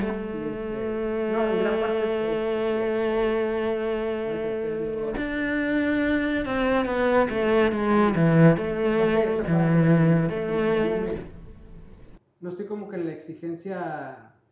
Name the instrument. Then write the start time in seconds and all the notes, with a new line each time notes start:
cello
0.00 A3
5.17 D4
6.45 C4
6.85 B3
7.30 A3
7.71 G#3
8.15 E3
8.57 A3
9.47 E3
10.29 A3